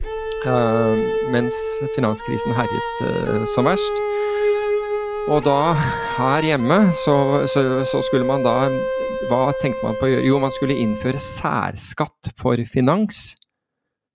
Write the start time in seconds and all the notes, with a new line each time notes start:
0.03 A4
2.18 A#4
3.25 G#4
5.42 A#4
6.58 C5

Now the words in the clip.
uh, mens finanskrisen herjet uh, som verst. Og da, her hjemme, så, så, så, skulle man da Hva tenkte man på å gjøre? Jo, man skulle innføre særskatt for finans.